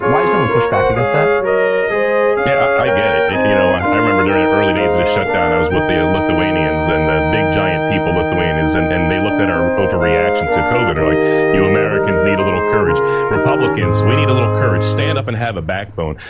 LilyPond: <<
  \new Staff \with { instrumentName = "trumpet" } { \time 4/4 \tempo 4 = 126 cis''4. fis''8 f''4 dis''4~ | dis''4 f''4 g''4 gis''4 | f''4 g''4 f''2 | g''1~ |
g''1~ | g''4 f''2 dis''4~ | dis''4 ais'4 c''4 ais'4~ | ais'4 gis'2. | }
  \new Staff \with { instrumentName = "horn" } { \time 4/4 gis'4 ais'8 c''8 cis''2 | c''4 cis''2 c''4 | ais'2 c''4 ais'4~ | ais'1~ |
ais'1 | c''2 ais'8 f'8 g'4~ | g'4 ais'4 gis'2 | g'4 dis'2. | }
  \new Staff \with { instrumentName = "trombone" } { \time 4/4 f'4. fis'8 gis'4 ais'4 | gis'2 ais'4 dis'4 | f'4 dis'2 d'4 | dis'1~ |
dis'1~ | dis'2 d'4 ais4~ | ais4 dis'2 f'4 | dis'8 cis'8 c'2. | }
  \new Staff \with { instrumentName = "tuba" } { \time 4/4 cis'8 c'8 ais4 gis4 fis4 | gis4 cis'4 ais4 c'4 | d'4 dis'4 gis4 ais4 | dis1~ |
dis2 dis'4. d'8 | c'8 ais8 gis4 ais4 dis4~ | dis4 g4 gis4 cis4 | dis4 gis,2. | }
>>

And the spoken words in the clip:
Why has no one pushed back against that? Yeah, I, I get it. You know, I, I remember during the early days of the shutdown, I was with the Lithuanians and the big giant people, Lithuanians, and, and they looked at our overreaction to COVID and they're like, you Americans need a little courage. Republicans, we need a little courage. Stand up and have a backbone.